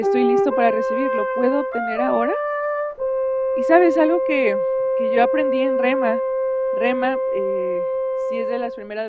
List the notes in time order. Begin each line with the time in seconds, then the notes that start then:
0.01 G4
0.49 C5
1.72 F5
1.96 D5
2.98 C5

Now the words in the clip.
estoy listo para recibirlo. ¿Puedo obtener ahora? Y sabes, algo que, que yo aprendí en Rema, Rema, eh, si es de las primeras